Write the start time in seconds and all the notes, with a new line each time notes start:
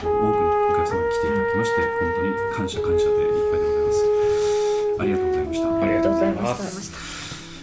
0.02 G#4
0.90 A#4
2.74 G#4
5.01 F#4
5.45 E4